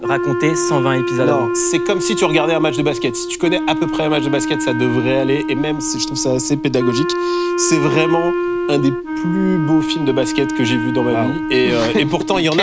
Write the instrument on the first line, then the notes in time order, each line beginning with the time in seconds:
clarinet
0.00 F4
3.39 D#4
6.77 F4
9.03 D#4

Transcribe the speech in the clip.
raconter 120 épisodes Non, c'est comme si tu regardais un match de basket. Si tu connais à peu près un match de basket, ça devrait aller. Et même, si je trouve ça assez pédagogique. C'est vraiment un des plus beaux films de basket que j'ai vu dans ma Wow. vie. Et, euh, et pourtant, il y en a.